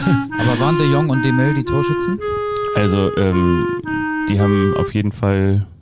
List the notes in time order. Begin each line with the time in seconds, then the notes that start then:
0.00 C#4
0.29 D#4
0.56 F4
1.09 D#4
1.63 F4
2.17 G#4
3.29 F4
3.82 D#4
4.36 G4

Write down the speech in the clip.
Aber waren de Jong und Demel die Torschützen? Also, ähm, die haben auf jeden Fall,